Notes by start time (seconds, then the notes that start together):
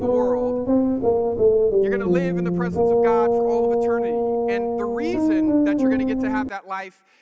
0.00 B3
0.66 C4
1.02 A#3
1.38 A3
1.70 G3
2.04 F3
2.75 A#3
5.13 D#4
5.47 D4
5.78 C4